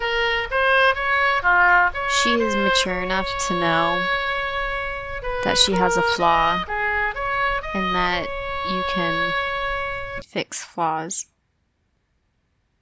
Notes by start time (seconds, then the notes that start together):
0.00 A#4
0.51 C5
0.94 C#5
1.42 F4
1.94 C#5
2.39 C5
2.87 C#5
5.22 B4
5.71 A#4
6.18 D#5
6.67 G#4
7.14 C#5
7.62 D#5
8.10 C#5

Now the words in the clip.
she is mature enough to know that she has a flaw and that you can fix flaws.